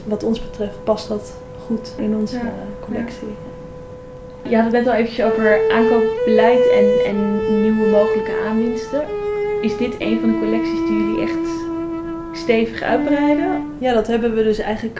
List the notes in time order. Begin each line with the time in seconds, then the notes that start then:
0.00 B4
5.21 A4
6.16 B4
7.11 A4
9.04 G#4
9.99 E4
12.84 D4